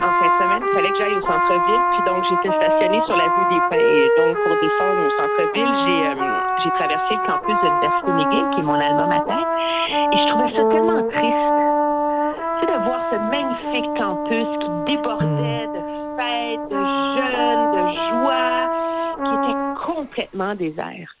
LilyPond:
\new Staff \with { instrumentName = "trombone" } { \time 4/4 \tempo 4 = 97 f'4 g'4 f'2 | dis'4 f'4 ais'4 gis'4~ | gis'4 cis'4 fis'2 | f'4 cis'4 d'4 e'4 |
d'4 a4 d'2 | e'2 d'2~ | d'2. cis'4 | d'4 e'2 cis'4 | }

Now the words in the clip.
en fin de semaine. Il fallait que j'aille au centre-ville. Puis donc, j'étais stationnée sur l'avenue des Pins. Et donc, pour descendre au centre-ville, j'ai euh, j'ai traversé le campus de l'Université McGill, qui est mon album à terre. Et je trouvais ça tellement triste. Tu sais, de voir ce magnifique campus qui débordait mm. de fêtes, de jeunes, de joie, qui était complètement désert,